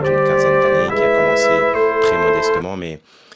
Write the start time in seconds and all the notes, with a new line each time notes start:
0.00 G3 G4 C5 D5
0.88 G#3 E4 B4 E5
1.73 A3 C5
1.79 A4